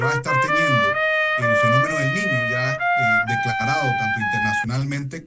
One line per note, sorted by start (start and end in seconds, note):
0.00 0.23 A#4
0.26 0.47 C5
0.47 0.94 D5
0.94 1.40 D#5
1.41 1.86 D5
1.86 2.79 D#5
2.79 3.25 F5
3.27 4.19 G5
4.19 4.64 G#5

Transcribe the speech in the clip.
va a estar teniendo el fenómeno del niño ya eh, declarado tanto internacionalmente